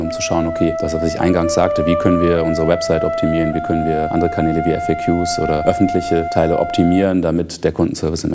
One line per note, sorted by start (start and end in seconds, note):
0.00 1.18 E5
1.18 2.34 D5
2.34 3.52 E5
3.52 7.05 F5